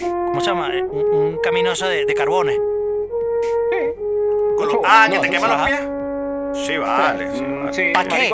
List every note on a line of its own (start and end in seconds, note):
0.00 0.66 F4
0.66 0.88 F#4
0.89 1.32 G#4
1.32 1.76 A#4
1.78 3.09 G#4
3.09 3.97 A#4
3.97 4.85 G#4
4.85 8.26 C#4